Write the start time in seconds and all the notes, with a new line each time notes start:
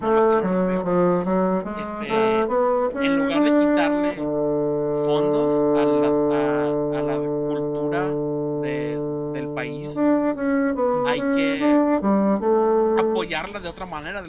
0.01 A3
0.42 F#3
0.83 F3
1.24 F#3
1.64 G#3
2.08 A3
2.47 B3
2.94 C#4
3.32 D4
4.15 D3
9.94 D4
10.35 C#4
10.74 B3
11.16 C#4
11.59 D4
12.01 G3
12.39 A3